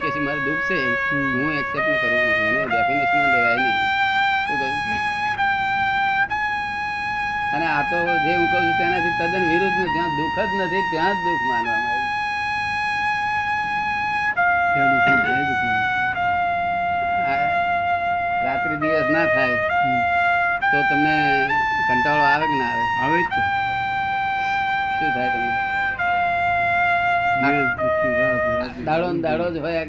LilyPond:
\new Staff \with { instrumentName = "trumpet" } { \time 4/4 \tempo 4 = 67 cis''2 dis''4 f''4 | g''4 gis''4 g''4 gis''4~ | gis''4 g''4 gis''4 ais''4~ | ais''4 gis''2. |
f''4 fis''4 f''2~ | f''4 dis''4 f''4 g''4 | a''4 ais''4 g''2~ | g''4 f''2 dis''4 | }